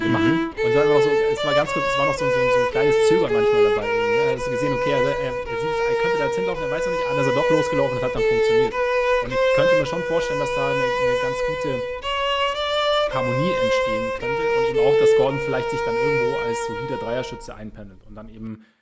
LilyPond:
\new Staff \with { instrumentName = "violin" } { \time 4/4 \tempo 4 = 110 e'4 a'4. d''8 cis''4 | b'4 a'4 gis'4 ais'4 | b'2 ais'2 | b'2. a'4 |
b'4 c''4 b'2~ | b'2 cis''4 d''4 | c''2 ais'4 a'4 | ais'1 | }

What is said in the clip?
gemacht. Mhm. Und es war immer noch so, es war ganz kurz, es war noch so, so, so ein kleines Zögern manchmal dabei irgendwie. Ne? Er hat gesehen, okay, er, er sieht es, er könnte da jetzt hinlaufen, er weiß noch nicht, ah, dass er doch losgelaufen, das hat dann funktioniert. Und ich könnte mir schon vorstellen, dass da eine, eine ganz gute Harmonie entstehen könnte und eben auch, dass Gordon vielleicht sich dann irgendwo als solider Dreierschütze einpendelt und dann eben